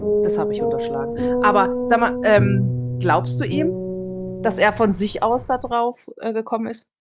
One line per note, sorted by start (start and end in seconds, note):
0.00 0.58 G#3
0.58 1.17 A#3
1.17 2.35 B3
2.36 3.50 B2
3.50 4.67 F#3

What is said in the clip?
Das habe ich unterschlagen. Aber sag mal, ähm, glaubst du ihm, dass er von sich aus da drauf äh, gekommen ist?